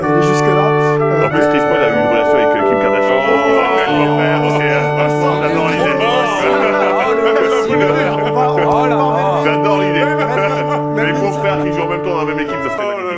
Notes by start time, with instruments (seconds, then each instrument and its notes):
0.00 tuba D3, trombone F#4, horn A4, trumpet D5
0.99 trombone G4, trumpet E5
1.30 tuba D4, trombone A4, horn D5, trumpet F#5
1.65 tuba C#4
1.92 tuba B3, trombone D4
2.25 tuba A3
2.58 tuba G3, horn B4, trumpet E5
3.21 tuba A3, trombone C#4, horn A4
3.83 tuba D3, trombone D4, trumpet F#5
5.46 tuba E3
5.76 tuba F#3, trumpet D5
6.40 tuba G3, horn B4, trumpet E5
7.03 tuba A3, trombone C#4, horn A4
7.68 tuba D3, trombone D4, trumpet F#5
11.53 tuba D4
12.47 tuba C#4, trombone E4, trumpet E5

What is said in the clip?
elle est jusque-là. Euh, En plus, mais- Chris Paul a eu une relation avec euh, Kim Kardashian. Oh. je pense qu'il aurait pu être beau-frère. Oh. C'est, Franchement, sent j'adore Melvin. l'idée. Oh, le on va, on va Oh là voir là. Melvin. J'adore l'idée. Les Melvin, beaux-frères qui jouent en même temps dans la même équipe, ça serait magnifique.